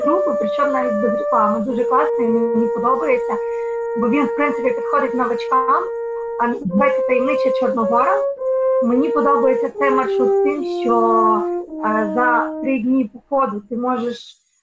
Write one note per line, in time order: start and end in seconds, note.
0.00 1.67 D5
1.68 6.68 A#4
6.69 7.79 C5
7.79 8.35 C#5
8.37 8.88 C5
8.88 9.71 A#4
9.74 10.02 G#4
10.03 10.56 G4
10.56 11.67 F4
11.67 12.78 D#4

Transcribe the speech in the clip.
групи, причому навіть без реклами. Дуже класний, мені подобається бо він, в принципі, підходить новачкам, а називається таємнича Чорногора. Мені подобається цей маршрут тим, що е, за три дні походу ти можеш